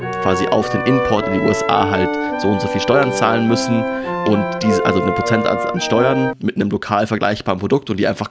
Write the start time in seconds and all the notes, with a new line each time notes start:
0.00 F#3 F#4 A#4 C#5
0.59 B3 B4 D5
1.16 C#4 E4 A4 E5
1.74 D4 F#5
2.29 B3 B4 G5
2.90 G3
3.45 C4 E4 C5
4.03 F3 F4 A5
4.32 E4 G5
4.61 A3 F4 F5
5.19 A#3 D5
5.75 D#4 A#4 G5
5.94 C4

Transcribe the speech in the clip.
quasi auf den Import in die USA halt so und so viel Steuern zahlen müssen und diese, also eine Prozentanzahl an Steuern mit einem lokal vergleichbaren Produkt und die einfach